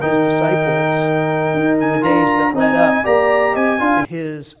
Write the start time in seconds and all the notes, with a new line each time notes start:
0.00 D#3 D#4 A#4 G5
1.54 D#4
1.79 G#5
2.01 D4 F4 A#5
2.52 C4 D#4 D#5
2.58 G#5
3.03 A#3 G4 D5 A#5
3.53 C4 D#5 G#5
3.79 D4 F4 F5